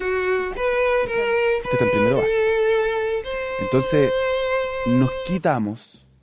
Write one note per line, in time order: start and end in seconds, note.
0.00 0.53 F#4
0.56 1.06 B4
1.06 1.60 A#4
1.64 2.14 B4
2.14 3.23 A4
3.24 5.38 C5